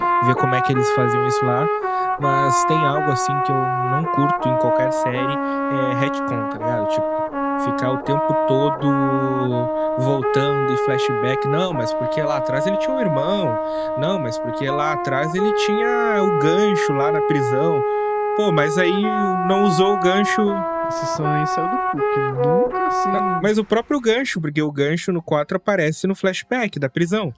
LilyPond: \new Staff \with { instrumentName = "trombone" } { \time 4/4 \tempo 4 = 82 f'8 fis'8 gis'4. fis'8 f'4 | fis'4. f'8 dis'4 cis'4~ | cis'4 dis'4 cis'4 dis'4 | cis'4 dis'4 gis'2 |
dis'1 | f'4 gis'2.~ | gis'2 fis'2 | e'4 fis'4 gis'8 b8 fis'4 | }